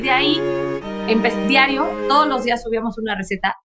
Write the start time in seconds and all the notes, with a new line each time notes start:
0.00 C#3 F4 G#4 C#5
0.81 G3 D#4 A#4 D#5
1.66 G#3 G#4 C5